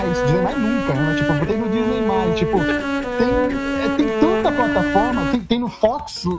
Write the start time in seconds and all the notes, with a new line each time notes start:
0.00 B3
0.51 C#4
0.95 D4
1.44 A3
2.57 D4
2.81 C#4
3.03 B3
3.53 C#4
4.00 A3
4.45 D4
5.13 C#4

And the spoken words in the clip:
Disney nunca, né? Mas tipo, tem no Disney Tipo, tem, é, tem tanta plataforma, tem, tem no Fox,